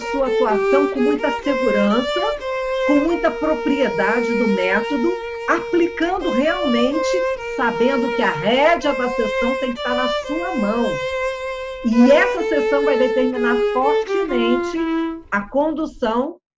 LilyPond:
\new Staff \with { instrumentName = "violin" } { \time 4/4 \tempo 4 = 126 ais'8 a'8 g'4 gis'8 ais'8 c''4 | d''4 c''4. ais'4.~ | ais'1~ | ais'4 c''8 d''4 c''4 ais'8~ |
ais'2~ ais'8 c''4.~ | c''8 d''4 c''2~ c''8~ | c''4 b'4 a'2 | gis'4 a'8 g'8 f'4 e'4 | }